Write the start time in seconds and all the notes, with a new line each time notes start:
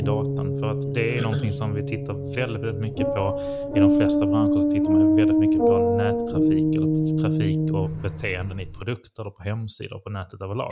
0.00 C#3
2.98 C#4
3.72 D4
4.84 D#4
5.59 A#3
6.32 D#3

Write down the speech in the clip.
datan. För att det är någonting som vi tittar väldigt, väldigt mycket på. I de flesta branscher så tittar man väldigt mycket på nättrafik eller trafik och beteenden i produkter och på hemsidor och på nätet överlag.